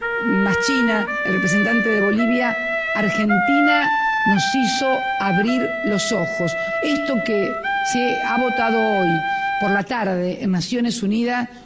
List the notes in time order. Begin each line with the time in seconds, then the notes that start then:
0.01 A#4
1.07 D5
2.18 E5
3.28 F5
3.81 A5
4.35 G5
5.46 E5
7.63 G5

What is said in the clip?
más China, el representante de Bolivia, Argentina nos hizo abrir los ojos. Esto que se ha votado hoy por la tarde en Naciones Unidas